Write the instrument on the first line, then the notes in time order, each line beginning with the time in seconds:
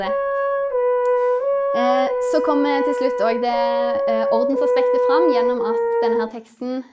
horn
0.03 C#5
0.70 B4
1.40 C#5
2.07 B4
3.50 C#5
4.53 B4
5.56 A#4